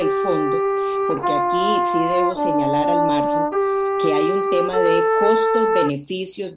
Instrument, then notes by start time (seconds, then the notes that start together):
trombone
0.00 G4
1.21 F4
2.35 D4
3.51 G4
4.72 A4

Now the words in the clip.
el fondo, porque aquí sí debo señalar al margen, que hay un tema de costos, beneficios,